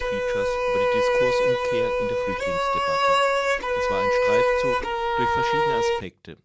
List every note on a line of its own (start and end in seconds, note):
0.00 2.39 B4
2.39 3.59 C#5
3.62 4.82 B4
4.83 6.01 A#4